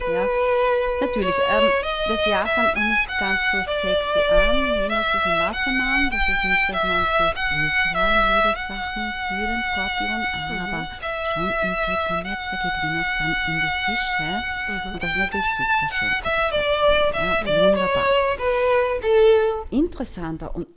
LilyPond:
\new Staff \with { instrumentName = "violin" } { \time 4/4 \tempo 4 = 98 b'2 cis''4 dis''4 | e''8 gis''8 fis''4 d''2 | e''4 fis''4 g''4 e''4 | fis''4 e''4 fis''2~ |
fis''2 e''2 | fis''1~ | fis''8 g''8 a''4 fis''8 e''8 d''4 | e''8 d''8 cis''4 b'4 a'4 | }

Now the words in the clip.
ja, natürlich. Ähm, das Jahr fängt noch nicht ganz so sexy an. Venus ist im Wassermann. Das ist nicht das Nonplusultra in Liebessachen für den Skorpion. Aber schon im Februar, März, da geht Venus dann in die Fische. Und das ist natürlich super schön für die Skorpione. Ja, wunderbar. Interessanter und